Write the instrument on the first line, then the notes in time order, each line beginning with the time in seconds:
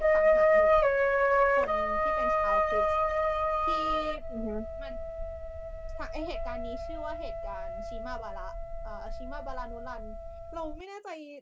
flute
0.00 D#5
0.82 C#5
1.66 D#5
4.15 E5